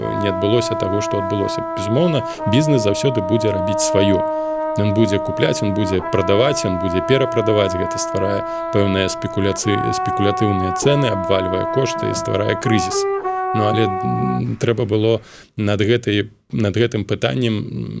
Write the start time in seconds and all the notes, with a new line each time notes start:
0.00 E4
2.37 D#4
6.01 E4
9.62 F#4
10.84 E4
12.64 F#4
12.90 G4
13.23 F#4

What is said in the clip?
не адбылося таго што адбылося. Безумоўна бізнес заўсёды будзе рабіць сваё. Ён будзе купляць он будзе прадаваць он будзе перапрадаваць. Гэта стварае пэўныя спекуляцыі спекулятыўныя цены абвальвае кошты і стварае крызіс. Ну але трэба было над гэтай над гэтым пытаннем